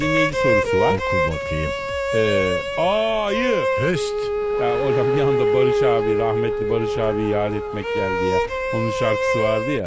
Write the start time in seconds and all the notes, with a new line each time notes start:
0.00 C#5
0.32 C5
0.64 A#4
0.98 C5
1.30 C#5
3.27 C5
3.92 G#4
7.82 A#4
8.48 C5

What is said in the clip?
dinleyici sorusu var. Oku bakayım. Ee, ayı. Höst. Ya hocam bir anda Barış abi rahmetli Barış abi yad etmek geldi ya. Onun şarkısı vardı ya.